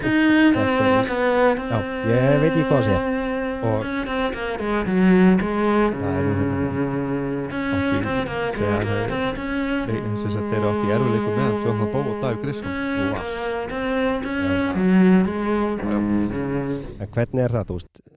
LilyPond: \new Staff \with { instrumentName = "cello" } { \time 4/4 \tempo 4 = 114 dis'4 c'4 b4 c'4~ | c'2.~ c'16 cis'8 c'16~ | c'16 ais8 gis8 fis4 gis4 cis8.~ | cis2~ cis16 cis'4 c'8 ais16~ |
ais16 gis8 ais8 c'8 cis'4 gis4~ gis16~ | gis1 | cis'4 ais4 c'4 cis'4 | fis4 gis4 gis,4 cis4 | }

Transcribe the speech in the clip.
eins þetta er eins já, ég veit ekki hvað að segja. Og eh, það er nú hérna áttu í- segja hann þess að þeir eru áttu í erfileiku með hann Jonathan Bó og Davík Grisson og Val. Já. þannig að já, en hvernig er það, þú veist